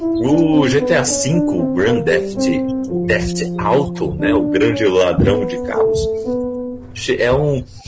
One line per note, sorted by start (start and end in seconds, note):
0.00 0.26 E4
0.28 0.51 D4
0.51 0.77 C4
0.79 1.05 B3
1.07 1.32 C#4
1.32 1.57 D4
1.57 1.83 C4
1.85 2.08 A#3
2.08 2.34 G3
2.35 2.87 C4
2.89 4.19 F3
4.19 4.70 D4
4.70 5.22 C#4
5.24 5.73 B3
5.73 6.25 A3
6.25 6.77 B3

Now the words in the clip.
O GTA V, Grand Theft, Theft Auto, né, o grande ladrão de carros, é um,